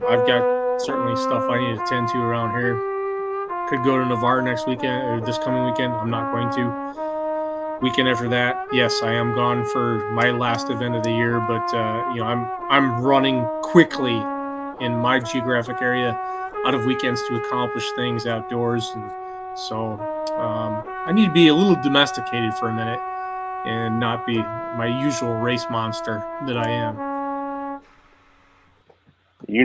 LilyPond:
\new Staff \with { instrumentName = "trombone" } { \time 4/4 \tempo 4 = 69 b4 c'4 f'4 g'4 | f'4 dis'8 d'8 dis'4 cis'4 | dis'4 f'8 fis'8 gis'2 | cis'8 dis'8 f'4 fis'8 f'8 dis'4 |
cis'4 dis'8 e'8 fis'4 gis'4~ | gis'4 fis'2 dis'4 | fis'1 | e'2~ e'8 d'8 cis'4 | }